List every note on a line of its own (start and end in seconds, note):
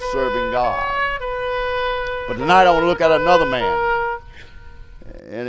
0.00 0.59 B4
0.63 1.20 C#5
1.20 2.38 B4
2.39 2.98 A#4
3.00 3.59 B4
3.59 4.19 A#4